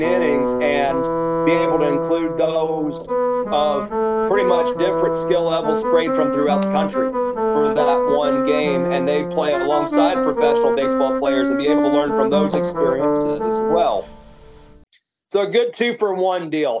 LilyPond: \new Staff \with { instrumentName = "bassoon" } { \time 4/4 \tempo 4 = 139 b,2 e2~ | e2. b4 | gis4 a4 b4 e4~ | e4 a8 b8 c'4 g4 |
c'8 b8 a4 b4 c'4 | f2 f'8 e'8 d'8 c'8 | ais4 c'4 cis'4 d'4 | a8 g8 f8 e8 d4 a4 | }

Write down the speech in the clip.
innings and be able to include those of pretty much different skill levels sprayed from throughout the country for that one game. And they play alongside professional baseball players and be able to learn from those experiences as well. So a good two for one deal.